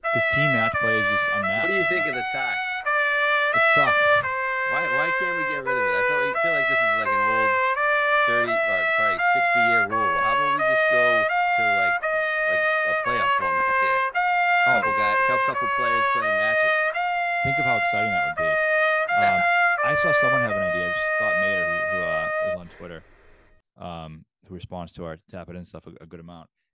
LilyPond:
\new Staff \with { instrumentName = "trumpet" } { \time 4/4 \tempo 4 = 85 e''4 d''4 e''4 fis''4 | d''4 e''8 d''8 c''2 | b'4 e''4 c''4 d''4 | e''4 f''4 cis''4 dis''4 |
f''4 dis''4. cis''8 c''4 | f''4 c''4 cis''4 dis''4 | f''2 dis''4 f''4 | d''4 dis''2. | }